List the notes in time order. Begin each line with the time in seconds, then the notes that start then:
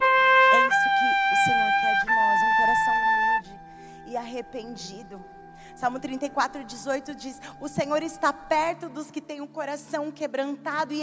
0.01 C5
0.70 G5
2.06 A5
3.43 G5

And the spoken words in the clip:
É isso que o Senhor quer de nós, um coração humilde e arrependido. Salmo 34, 18 diz: O Senhor está perto dos que têm o coração quebrantado e